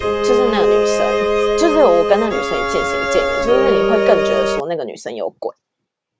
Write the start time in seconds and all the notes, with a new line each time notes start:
0.00 G#3 G#4 C5 D#5
2.30 C#4 C#5 F5
3.46 G3 A#4 D#5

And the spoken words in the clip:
就是那个女生，就是我跟那女生渐行渐远，就是你会更觉得说那个女生有鬼。